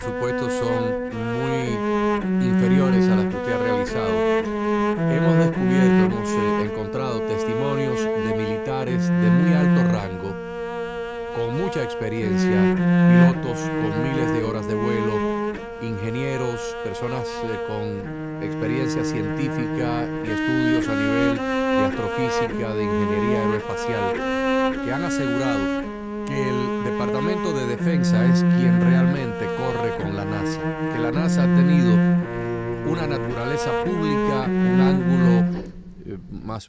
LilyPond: \new Staff \with { instrumentName = "cello" } { \time 4/4 \tempo 4 = 54 b4 ais8 gis8 fis4 b8 a8 | gis8 e8 fis8 gis8 a2 | f4 ais2 fis8 f8 | dis4 gis4 ais2~ |
ais16 dis2 dis'8 cis'8 c'8 ais16~ | ais16 gis4 ais8 c'8 cis'4 gis8.~ | gis4 f4~ f16 ais8. dis4 | f4 ais,4 ais8 gis8 fis8 f8 | }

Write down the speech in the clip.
supuesto son muy inferiores a las que usted ha realizado, hemos descubierto, hemos eh, encontrado testimonios de militares de muy alto rango con mucha experiencia, pilotos con miles de horas de vuelo, ingenieros, personas eh, con experiencia científica y estudios a nivel de astrofísica, de ingeniería aeroespacial, que han asegurado que el Departamento de Defensa es quien realmente corre con la NASA, que la NASA ha tenido una naturaleza pública, un ángulo eh, más